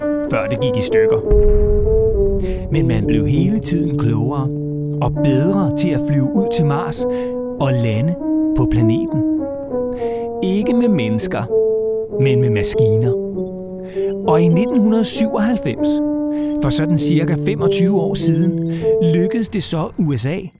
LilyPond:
\new Staff \with { instrumentName = "tuba" } { \time 4/4 \tempo 4 = 99 d'8 cis'8 b8 a8 gis4 a8 g8 | fis8 e8 d8 cis8 d2~ | d8 d'2 ais4 b8~ | b8 cis'4 dis'4 e'8 dis'8 cis'8 |
b8 ais4 b4 fis8 a4 | gis4 a8 g8 fis4 g8 a8 | b4 cis'4 d'2 | d4 g4 e4 a4 | }